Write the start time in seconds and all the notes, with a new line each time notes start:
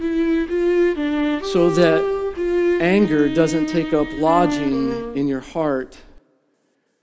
0.00 E4
0.49 F4
0.95 D4
1.40 G4
2.36 F4
2.83 D#4
4.25 D4
4.71 A#3